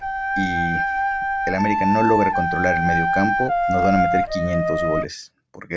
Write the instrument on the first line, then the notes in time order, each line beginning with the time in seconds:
flute
0.00 G5
1.55 A5
2.32 G5
3.48 F5
4.26 D#5